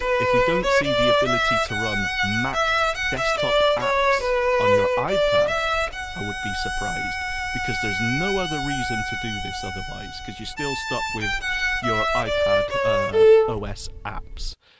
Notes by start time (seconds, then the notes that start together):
0.00 B4
0.62 C#5
0.84 D5
1.25 E5
1.68 F#5
2.53 E5
2.94 F#5
3.17 E5
3.37 D5
3.80 C#5
4.20 B4
5.08 D5
5.47 E5
5.92 F#5
10.56 A5
11.20 G5
11.40 F#5
11.82 E5
12.26 D5
12.70 C#5
13.12 A4